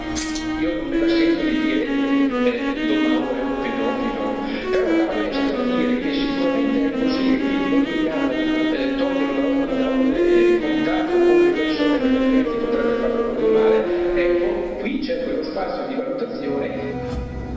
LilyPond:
\new Staff \with { instrumentName = "viola" } { \time 4/4 \tempo 4 = 130 dis'2 e'4 dis'4 | cis'4 b8 cis'8 dis'4 cis'4~ | cis'2 fis'8 e'8 dis'8 cis'8 | b4 cis'2 c'4 |
cis'4 dis'8 cis'8 dis'4 cis'4~ | cis'4 c'4 f'4 dis'4 | f'4 dis'8 d'8 c'4 ais4~ | ais4 a4 f2 | }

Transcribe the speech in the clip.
Io non me la sento di dire eh, Don Mauro è un pedofilo, però da questo a dire che sicuramente è così e quindi noi dobbiamo eh, toglierlo da ogni, da ogni eh, contatto con le persone perché altrimenti potrebbe far loro del male, ecco, qui c'è quello spazio di valutazione.